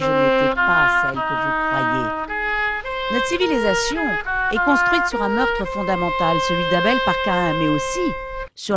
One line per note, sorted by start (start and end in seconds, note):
0.00 0.55 C4
0.55 1.12 F4
1.15 2.27 D#4
2.27 2.84 G#4
2.84 3.39 C5
3.39 3.95 A#4
3.95 4.23 G#4
4.25 4.53 F#4
4.54 5.11 F4
5.11 5.63 A#4
5.63 8.46 C5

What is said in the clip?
je n'étais pas celle que vous croyez? Notre civilisation est construite sur un meurtre fondamental, celui d'Abel par Caïn, mais aussi sur